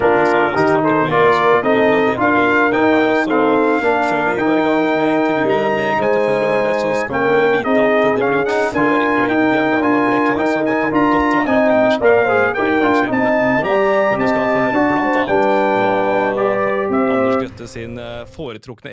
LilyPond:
<<
  \new Staff \with { instrumentName = "trumpet" } { \time 4/4 \tempo 4 = 110 ais'4. c''8 d''4 dis''4 | f''4 g''4 f''2 | g''2 ais''4 gis''4~ | gis''4 g''4 dis''4 f''8 fis''8 |
gis''4 g''4 gis''4 g''8 gis''8 | ais''4 gis''8 g''8 f''4 g''4 | a''4 ais''4 a''2 | g''2 d''4 e''4 | }
  \new Staff \with { instrumentName = "horn" } { \time 4/4 f'4 g'8 a'8 ais'4 a'4 | ais'2 a'4 ais'4~ | ais'2. c''4~ | c''4 ais'4 gis'2 |
ais'1~ | ais'4 dis''4 d''8 c''8 ais'4 | dis''4 d''4 dis''4 d''8 c''8 | b'2. c''4 | }
  \new Staff \with { instrumentName = "trombone" } { \time 4/4 d'4 dis'4 f'4 dis'4 | f'4 dis'4 c'4 d'4 | dis'1~ | dis'4 cis'4 dis'4 cis'8 dis'8 |
f'4 dis'4 f'4 dis'4 | f'4 dis'4 ais'8 gis'8 g'8 f'8 | dis'4 g'2 fis'4 | d'2 g'2 | }
  \new Staff \with { instrumentName = "tuba" } { \time 4/4 ais4 dis4 ais4 c'4 | d'4 dis'2 ais4 | dis'2 g4 gis4~ | gis4 ais4 c'4 cis'4 |
d'4 dis'4 d'4 dis'4 | d'4 c'4 ais4 dis'8 d'8 | c'4 g4 c'4 d'4 | g2. c'4 | }
>>